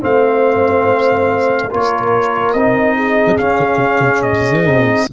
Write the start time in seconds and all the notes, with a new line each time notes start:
0.00 A3 C4 C5 F5
1.70 A#3 F4 A#4 C#5
2.53 C4 D#4 D#5
2.95 G#4
3.37 C#4 F5
4.22 D#5
4.64 C4 D#4